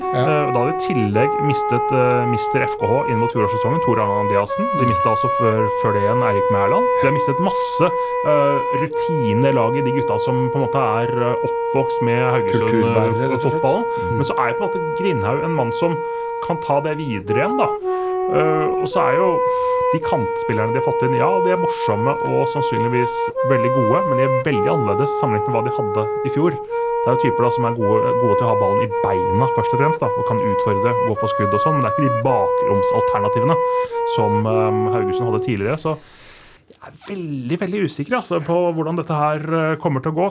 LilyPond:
\new Staff \with { instrumentName = "saxophone" } { \time 4/4 \tempo 4 = 54 fis'4 gis'4. ais'8 b'4 | cis''4 b'2. | ais'1~ | ais'2.~ ais'8 gis'8 |
fis'4 b'4 ais'2~ | ais'4 c''4 gis'2 | ais'4 b'4 ais'4 b'4 | cis''4 b'4. ais'8 fis'4 | }